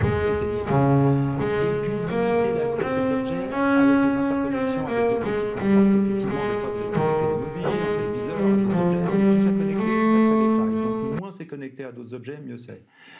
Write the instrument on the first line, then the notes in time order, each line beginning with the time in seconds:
double bass
0.02 G#3
0.69 C#3
1.40 G#3
2.09 A#3
2.82 C4
3.51 C#4
4.52 C4
4.87 A#3
5.23 G#3
5.59 G3
6.29 G#3
6.95 D#3
7.68 G#3
8.37 G3
8.72 F3
9.09 G3
9.79 A3